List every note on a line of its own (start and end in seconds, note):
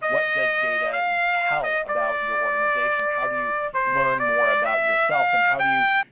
0.01 0.92 D#5
0.92 1.62 F5
1.62 1.86 D#5
1.87 3.73 D5
3.73 4.19 C5
4.19 4.65 D5
4.65 5.10 E5
5.10 5.57 F5
5.59 6.03 G5